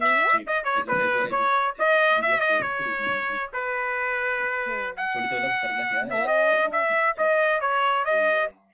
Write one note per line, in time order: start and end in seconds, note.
0.00 0.43 E5
0.46 0.64 D#5
0.64 0.86 C#5
0.88 1.30 B4
1.30 1.74 C#5
1.78 2.22 D#5
2.22 2.40 E5
2.40 2.61 D#5
2.61 3.50 C#5
3.53 4.96 B4
4.96 6.07 F#5
6.09 6.26 E5
6.26 6.71 D#5
6.71 7.16 E5
7.17 7.61 D#5
7.61 8.04 C#5
8.04 8.48 D#5